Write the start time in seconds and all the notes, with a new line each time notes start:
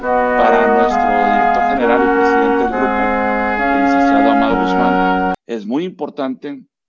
0.00 B3 F#4 D#5
0.46 A#3
0.89 G#3 G#4 F5
1.78 A#3 C#4 F#4 F#5
2.70 G#3 C4 G#4
3.57 C#4 F5
4.48 F#3 A#4 F#5